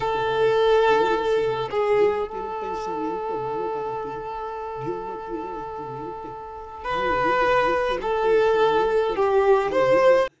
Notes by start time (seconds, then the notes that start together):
0.00 A4
1.70 G#4
2.28 A4
6.83 B4
8.01 A4
9.16 G4
9.71 C5